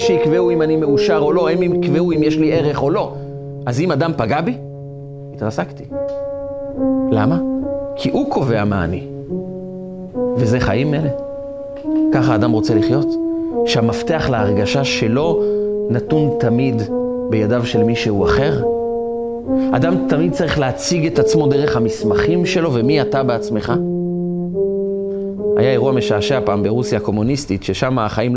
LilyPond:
\new Staff \with { instrumentName = "tuba" } { \time 4/4 \tempo 4 = 71 ais4 gis8 fis8 f8 dis8 cis4~ | cis2. cis'4 | c'4 cis'4 cis4 fis4 | b4 cis'4 dis'4 e'4 |
ais4 b4 gis4 ais4 | b4 ais8 gis8 ais4 c'4 | cis'4 a4 gis8 fis8 gis4 | f4 g4 gis2 | }